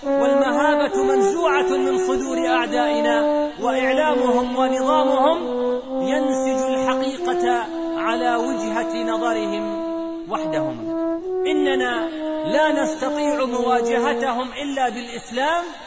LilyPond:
\new Staff \with { instrumentName = "horn" } { \time 4/4 \tempo 4 = 134 cis'4 d'4 g'4 fis'4~ | fis'4 e'4 d'2 | c'4 b4 c'2 | b4 c'2. |
f'4 e'2.~ | e'2. dis'4 | e'4 fis'4. e'8 dis'4~ | dis'4 d'4 ais2 | }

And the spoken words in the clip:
والمهابة منزوعة من صدور أعدائنا وإعلامهم ونظامهم ينسج الحقيقة على وجهة نظرهم وحدهم. إننا لا نستطيع مواجهتهم إلا بالإسلام